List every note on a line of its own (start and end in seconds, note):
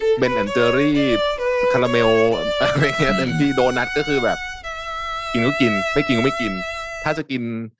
0.00 0.21 A4
0.23 0.46 B4
0.46 0.93 C#5
0.95 1.37 D5
1.37 1.84 B4
1.84 2.30 C#5
2.32 2.78 D5
2.79 3.26 E5
3.27 4.63 F#5
4.63 7.19 E5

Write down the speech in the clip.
Ben & Jerry's คาราเมลอะไรเงี้ยเต็มที่โดนัทก็คือแบบกินก็กิน ไม่กินก็ไม่กินถ้าจะกิน